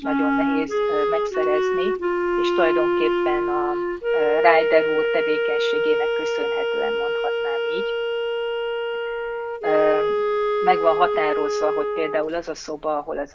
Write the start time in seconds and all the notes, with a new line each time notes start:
0.00 C#4
0.67 G#4
1.30 F#4
1.99 F4
4.01 A#4
9.61 G#4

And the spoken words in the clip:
nagyon nehéz ö, megszerezni, és tulajdonképpen a, Ryder úr tevékenységének köszönhetően mondhatnám így. Meg van határozva, hogy például az a szoba, ahol az